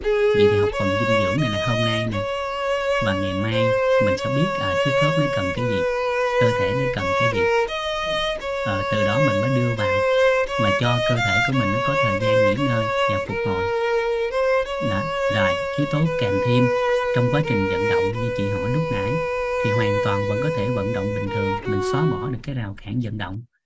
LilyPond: \new Staff \with { instrumentName = "violin" } { \time 4/4 \tempo 4 = 86 gis'4 cis''4 dis''4 cis''4~ | cis''4 c''4 cis''2 | b'2 cis''8 ais'8 dis''4 | cis''2 c''4 cis''8 dis''8 |
f''8 cis''4 c''8 cis''4 ais'4~ | ais'8 c''8 cis''2 b'4~ | b'4 ais'4 b'2~ | b'2~ b'8 ais'8 fis'4 | }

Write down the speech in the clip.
vậy thì học phần dinh dưỡng này là hôm nay nè và ngày mai mình sẽ biết à, cái khớp nó cần cái gì cơ thể nó cần cái gì à, từ đó mình mới đưa vào và cho cơ thể của mình nó có thời gian nghỉ ngơi và phục hồi đó. rồi yếu tố kèm thêm trong quá trình vận động như chị hỏi lúc nãy thì hoàn toàn vẫn có thể vận động bình thường mình xóa bỏ được cái rào cản vận động